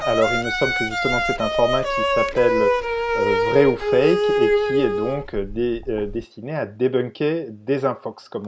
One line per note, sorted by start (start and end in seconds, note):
0.00 0.22 D#5
0.22 0.43 F5
0.43 0.90 F#5
0.90 1.38 F5
1.39 1.84 D#5
1.84 2.31 C#5
2.36 2.81 B4
2.81 3.77 A#4
3.79 5.22 G#4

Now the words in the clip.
Alors, il me semble que justement, c'est un format qui s'appelle Vrai ou Fake et qui est donc dé- euh, destiné à débunker des infox, comme